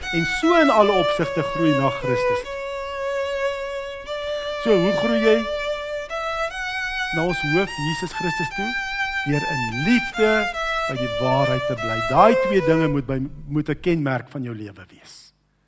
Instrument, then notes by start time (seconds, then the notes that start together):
violin
0.02 F#5
0.42 E5
0.79 D5
1.22 C#5
2.01 B4
2.44 C#5
4.06 D5
6.09 E5
6.50 F#5
7.28 G5
7.67 A#5
8.12 A5
8.50 G5
9.32 A5
9.71 G5
10.13 F5
10.53 E5
10.95 D5
11.77 E5
12.15 C5
12.57 B4